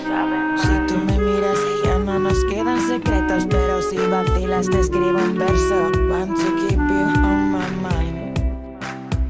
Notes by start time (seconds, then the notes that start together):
0.00 D#4
1.14 G#4
2.06 F#4
2.55 E4
3.01 D#4
3.46 G#4
3.93 A4
4.41 G#4
4.63 F#4
4.88 F4
5.32 F#4
6.25 E4
6.74 D4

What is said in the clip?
Si tú me miras ya no nos quedan secretos Pero si vacilas te escribo un verso Want to keep you on my mind